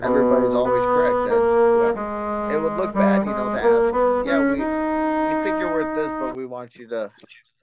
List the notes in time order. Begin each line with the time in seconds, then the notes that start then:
0.03 B2
0.63 B3
1.29 A#3
1.94 G#3
2.94 G3
3.24 G#3
3.62 A#3
3.91 B3
4.24 C#4
4.57 D#4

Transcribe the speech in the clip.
everybody's always correct. And Yeah. it would look bad, you know, to ask, yeah, we we think you're worth this, but we want you to